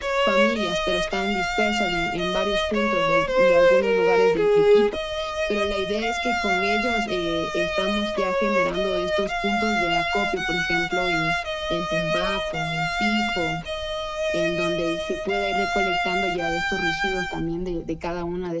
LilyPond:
\new Staff \with { instrumentName = "violin" } { \time 4/4 \tempo 4 = 110 cis''4 dis''4 f''2 | dis''4 cis''4 c''4 ais'4 | gis'4 dis''2 f''4~ | f''4 dis''2 cis''4 |
dis''4 f''2 fis''4 | f''4 dis''2 f''4~ | f''4 dis''2. | f''2 g''2 | }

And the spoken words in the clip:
familias, pero están dispersas en, varios puntos de, algunos lugares de, Quito. Pero la idea es que con ellos eh, estamos ya generando estos puntos de acopio, por ejemplo, en, en Tumbaco, en Pifo, en donde se pueda ir recolectando ya estos residuos también de, de cada una de